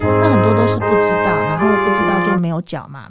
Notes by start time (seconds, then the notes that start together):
0.00 G#2 C4 D#4 G#4
0.78 G#3 D#4 G#4 C5
1.58 G3 F4 D5
2.00 F3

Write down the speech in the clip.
那很多都是不知道，然后不知道就没有缴嘛。